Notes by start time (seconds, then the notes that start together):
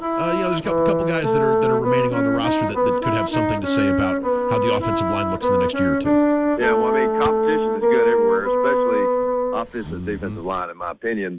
0.00 E4
0.64 E3
1.22 A3
1.82 B3
2.10 C#4
2.42 D#4
2.74 B3
3.00 E4
3.31 D#4
3.61 C#4
4.22 B3
4.79 E4
5.40 B3
5.72 C#4
6.03 D4
6.60 A3
7.80 A#3
8.42 B3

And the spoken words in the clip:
uh, you know there's a couple couple guys that are that are remaining on the roster that, that could have something to say about how the offensive line looks in the next year or two. Yeah, well, I mean, competition is good everywhere, especially offensive, defensive line, in my opinion.